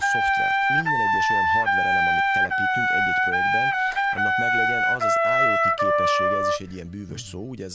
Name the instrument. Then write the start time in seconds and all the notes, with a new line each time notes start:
trumpet
0.00 G5
0.84 A5
1.65 G5
2.49 F#5
3.32 G5
3.72 F#5
3.95 G5
4.16 F#5
5.00 E5
5.78 D5